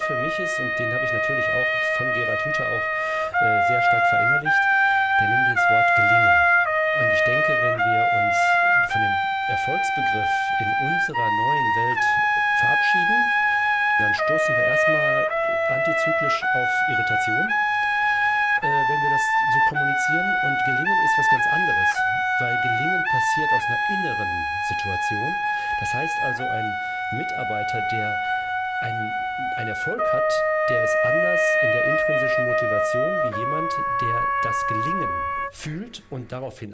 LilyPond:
\new Staff \with { instrumentName = "trumpet" } { \time 4/4 \tempo 4 = 54 dis''2. f''4 | g''4 f''4 dis''4 f''4 | g''2 ais''8. gis''4~ gis''16~ | gis''8. dis''4 e''4 fis''4 gis''16~ |
gis''8. a''4 fis''4 a''8 gis''8 fis''16~ | fis''8. a''8 gis''2~ gis''8 fis''16~ | fis''2. dis''4~ | dis''2 cis''2 | }